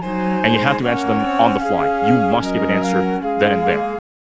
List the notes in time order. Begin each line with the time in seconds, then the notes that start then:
0.00 F#3 D#4 C5 G#5
0.43 G#3
0.80 A#3 C#4 C#5 F#5
1.20 C4
1.59 C#4 G#4 F5
2.41 F#3 A#4 D#5
2.81 F5
3.01 F#5
3.21 G#3 G#4 F5
3.59 A#3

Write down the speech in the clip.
And you have to answer them on the fly. You must give an answer then and there,